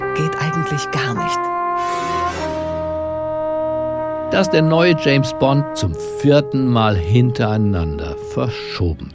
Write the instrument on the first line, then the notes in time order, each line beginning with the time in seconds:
trombone
0.00 G4
1.16 F4
2.37 D#4
5.89 G#4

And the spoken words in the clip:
geht eigentlich gar nicht. Dass der neue James Bond zum vierten Mal hintereinander verschoben